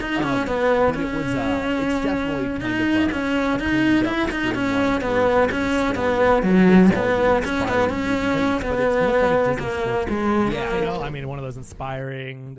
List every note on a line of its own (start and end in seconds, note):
0.00 0.23 D#4
0.23 0.46 C#4
0.46 0.94 B3
0.94 2.61 C#4
2.61 3.09 D#4
3.11 3.59 C#4
3.59 4.05 D#4
4.05 4.29 E4
4.31 4.54 D#4
4.54 5.01 C#4
5.01 5.49 B3
5.51 5.94 C#4
5.94 6.42 B3
6.42 6.90 F#3
6.95 7.43 B3
7.44 7.67 C#4
7.67 7.89 B3
7.89 8.61 C#4
8.61 9.57 B3
9.58 10.06 A#3
10.09 10.51 G#3
10.51 10.99 A#3